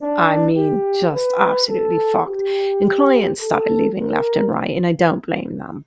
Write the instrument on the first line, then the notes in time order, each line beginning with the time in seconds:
horn
0.01 D4
0.54 G4
1.12 B4
1.67 A4
2.25 G4
3.39 A4
3.99 A#4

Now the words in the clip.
I mean, just absolutely fucked. And clients started leaving left and right, and I don't blame them.